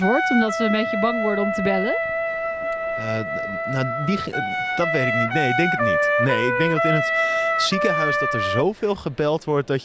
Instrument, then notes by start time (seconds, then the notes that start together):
trumpet
0.00 F#5
0.47 E5
4.32 F#5
4.80 E5
5.30 F#5
5.78 D5
6.27 B4
6.75 E5
7.71 D5